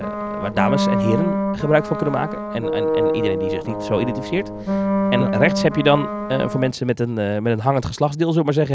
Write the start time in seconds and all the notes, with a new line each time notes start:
0.00 G#3
0.55 G3
1.57 G#3
2.59 D#3
3.63 G#2
4.65 G3
5.68 G#3